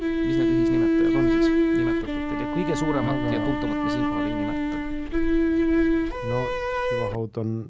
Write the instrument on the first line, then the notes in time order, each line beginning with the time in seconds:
viola
0.00 E4
2.06 D4
5.12 E4
6.11 B4